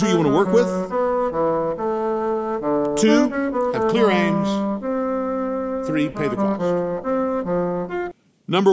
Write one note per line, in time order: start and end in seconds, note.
0.00 0.19 A3
0.25 0.43 G#3
0.43 0.87 F#3
0.89 1.31 B3
1.31 1.75 E3
1.77 2.60 A3
2.60 3.04 D3
3.06 3.27 D4
3.30 3.51 C#4
3.51 3.73 B3
3.73 3.94 A3
3.94 4.80 G3
4.80 6.12 C4
6.14 6.35 G#3
6.35 6.57 G3
6.57 7.01 F3
7.02 7.44 C4
7.44 7.88 F3
7.88 8.09 F4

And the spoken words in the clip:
who you want to work with. Two, have clear aims. Three, pay the cost. Number